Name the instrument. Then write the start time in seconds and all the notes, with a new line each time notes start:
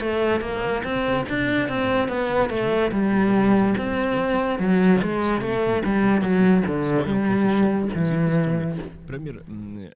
cello
0.00 A3
0.41 A#3
0.84 C4
1.29 D4
1.69 C4
2.08 B3
2.49 A3
2.91 G3
3.77 C4
4.59 F#3
5.02 G#3
5.41 A3
5.85 G3
6.21 F#3
6.66 D3
7.05 G3
7.95 E3